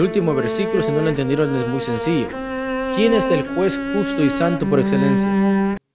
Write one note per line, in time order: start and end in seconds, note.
0.00 1.14 A3
1.14 2.30 A#3
2.31 3.45 C4
3.45 4.60 C#4
4.61 5.76 G3